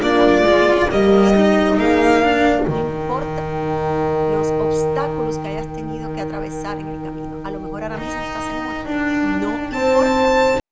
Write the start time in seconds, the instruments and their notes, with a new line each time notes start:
0.00 double bass A#3, cello D4, horn F4, violin D5
0.43 double bass G#3, cello F4
0.90 double bass G3, cello A#3, horn G4, violin D#5
1.35 cello D#4
1.77 double bass A#3, horn G#4, violin F5
2.20 cello D4, horn A#4
2.65 double bass D#3, cello D#4, violin G5
7.97 double bass D#4
8.85 double bass D4
9.72 double bass C4, horn C5, violin A5